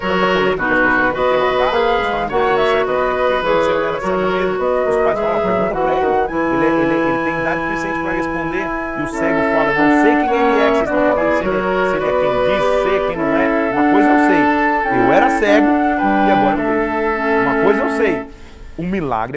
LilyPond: <<
  \new Staff \with { instrumentName = "flute" } { \time 4/4 \tempo 4 = 105 cis''4 b'4 dis''4 f''4 | fis''8 e''8 dis''4 cis''2 | dis''4 e''4 fis''4 gis''4~ | gis''1 |
e''4 fis''4. e''8 d''4 | cis''4 d''2 e''4 | fis''4 a''4 g''4 fis''4 | g''4 e''2. | }
  \new Staff \with { instrumentName = "oboe" } { \time 4/4 ais'4 fis'4 b'2 | cis''4 b'2 ais'4 | b'1~ | b'1 |
a'2 cis''4 fis'8 gis'8 | ais'4 b'2 a'4~ | a'1 | b'4 a'2. | }
  \new Staff \with { instrumentName = "clarinet" } { \time 4/4 fis'4 dis'4 fis'4 gis'4 | fis'2 gis'4 fis'4~ | fis'4 gis'4 fis'4 e'4~ | e'1~ |
e'4 d'4 cis'4 d'8 e'8 | fis'2 g'4 e'4 | d'2 e'4 d'4~ | d'2 cis'2 | }
  \new Staff \with { instrumentName = "bassoon" } { \time 4/4 fis4 b,4 b4 ais8 gis8 | ais4 b4 e4 fis4 | b8 ais8 gis8 fis8 e8 dis8 e4~ | e2. e'4 |
cis'4 d'4 ais4 b4 | fis4 b2 cis'4 | d'2 cis'4 d'4 | g4 a2. | }
>>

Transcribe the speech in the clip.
tanta polêmica que as pessoas vão interrogar os familiares do cego, falando: o que aconteceu? Ele era cego mesmo? Os pais falam: oh, pergunta para ele. Ele, é, ele, é, ele tem idade suficiente para responder. E o cego fala: eu não sei quem ele é que vocês estão falando, se ele, se ele é quem diz ser, quem não é. Uma coisa eu sei: eu era cego e agora eu vejo. Uma coisa eu sei: um milagre